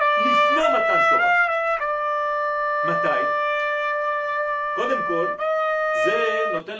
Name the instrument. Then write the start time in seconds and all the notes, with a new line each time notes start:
trumpet
0.00 D5
0.62 E5
1.19 F5
1.48 E5
1.79 D5
5.38 D#5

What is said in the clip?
לפני מתן תורה. מתי? קודם כל, זה נותן